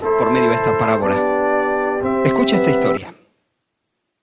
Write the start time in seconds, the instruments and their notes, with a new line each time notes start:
0.00 tuba A3, trombone E4, horn A4, trumpet C5
0.99 tuba B3, trombone D4, horn G4, trumpet D5
2.01 trombone C4, tuba C4, trumpet E5
2.48 trombone B3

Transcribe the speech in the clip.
por medio de esta parábola. Escucha esta historia.